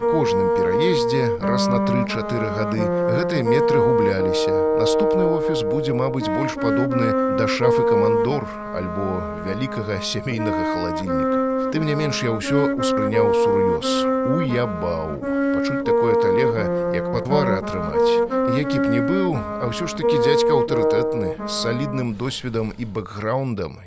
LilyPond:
\new Staff \with { instrumentName = "bassoon" } { \time 4/4 \tempo 4 = 87 ais2 g4 gis4 | f4 ais4 dis2~ | dis4 dis'8 cis'8 c'4 ais4 | gis2. dis'4 |
c'4 gis4 cis'8 c'8 ais4 | c'4 gis4 cis'4 ais4 | f4 fis8 gis8 ais8 c'8 cis'4 | gis4 ais4 dis4 gis4 | }